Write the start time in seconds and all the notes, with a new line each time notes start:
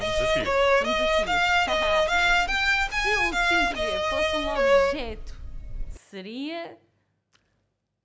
0.00 D#5
0.45 C#5
0.84 D#5
1.26 F5
1.67 D#5
2.08 F5
2.47 G5
2.91 G#5
3.32 F5
3.75 D#5
4.55 C#5